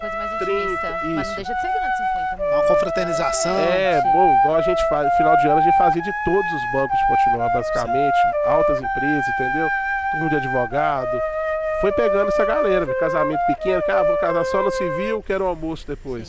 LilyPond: \new Staff \with { instrumentName = "flute" } { \time 4/4 \tempo 4 = 126 e''2. fis''4~ | fis''4 d''4 e''2 | f''8 g''4 e''4 f''4 g''8~ | g''8 gis''2 g''4 f''8 |
dis''8 f''4 d''4 g''4.~ | g''2~ g''8 f''8 dis''4~ | dis''4 d''2 c''4 | f''8 dis''8 d''4 c''2 | }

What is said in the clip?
coisa mais 30, intimista. mas não isso. deixa de ser grande, 50 mil. Uma confraternização. É, Gente. bom, igual a gente faz, final de ano a gente fazia de todos os bancos de Pontinó, basicamente, altas empresas, entendeu? Turma de advogado. Foi pegando essa galera, velho. Casamento pequeno, que ah, vou casar só no civil, quero o almoço depois.